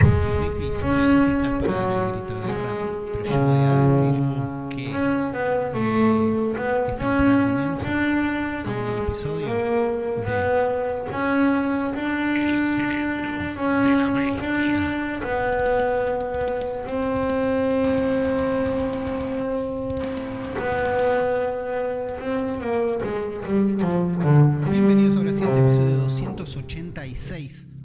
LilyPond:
\new Staff \with { instrumentName = "double bass" } { \time 4/4 \tempo 4 = 73 gis4 cis'4 fis4 gis4 | cis2 cis'8 b8 a4 | b8 cis'4 d'4 gis4 ais8~ | ais8 b4 cis'4 d'4.~ |
d'8 cis'4 d'4 b4.~ | b8 c'2.~ c'8~ | c'4 b2 c'8 ais8 | gis8 g8 f8 d8 g4 c4 | }